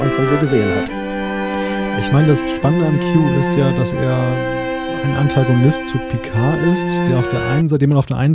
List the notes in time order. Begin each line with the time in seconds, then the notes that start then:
0.00 C4 E4 G4 E5
0.23 B3 D4
0.44 A3 C4 A4 F#5
0.87 G3 D4 B4 G5
2.15 C4 E4 C5
2.61 F3 F4 A5
3.94 C4 E4 G5
6.31 F4 A5
6.76 F3
7.18 A#3 C#5 F#5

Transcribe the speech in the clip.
Anfang so gesehen hat. Ich meine, das Spannende an Q ist ja, dass er ein Antagonist zu Picard ist, der auf der einen Seite, den man auf der einen